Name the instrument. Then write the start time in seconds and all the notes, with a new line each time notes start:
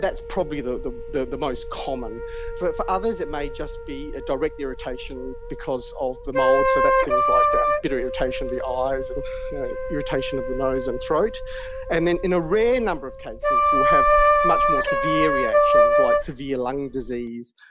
flute
0.00 A#4
6.34 C5
7.09 D5
7.79 C5
13.43 D5
14.86 C#5
15.52 D5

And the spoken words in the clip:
that's probably the, the, the, the most common. For, for, others, it may just be a direct irritation because of the mold. So that's things like uh, bitter irritation of the eyes and uh, irritation of the nose and throat. And then in a rare number of cases, we'll have much more severe reactions like severe lung disease